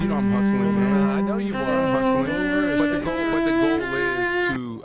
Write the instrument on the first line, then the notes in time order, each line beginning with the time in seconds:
cello
0.00 G3
1.53 C4
2.25 D4
3.05 E4
3.79 F4